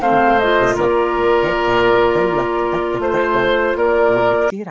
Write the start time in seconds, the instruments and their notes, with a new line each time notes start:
0.00 bassoon A3, clarinet C4, oboe C5, flute F5
0.38 clarinet F4, flute D#5
0.75 bassoon A#3, oboe A#4, flute D5
2.99 bassoon A3, flute C5, oboe C5
3.75 bassoon A#3, oboe A#4, flute D5